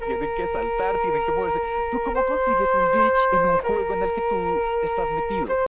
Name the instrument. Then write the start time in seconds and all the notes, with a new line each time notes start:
flute
0.00 A#4
2.14 C5
3.63 A#4
5.48 C5